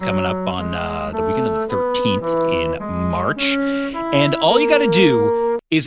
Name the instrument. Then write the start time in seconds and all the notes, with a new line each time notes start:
bassoon
0.00 F#3
0.58 G#3
1.11 A3
1.68 B3
2.20 E3
2.79 G#3
3.35 C#4
3.93 E4
4.47 A#3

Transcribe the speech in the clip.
coming up on uh, the weekend of the 13th in March. And all you got to do is